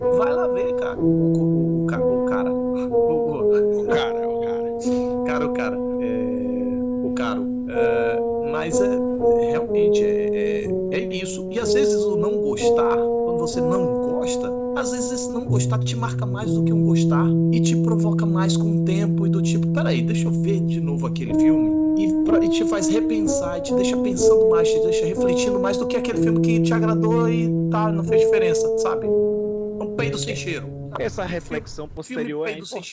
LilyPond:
\new Staff \with { instrumentName = "tuba" } { \time 4/4 \tempo 4 = 62 b4 e4 b4 ais8 gis8 | ais4 b2. | ais4 b8 ais8 gis4 fis4 | gis4 ais4 b2 |
b,4 e2.~ | e2 dis'4 e'8 dis'8 | cis'8 b8 a4 b4 e4~ | e4 a4 gis4 cis4 | }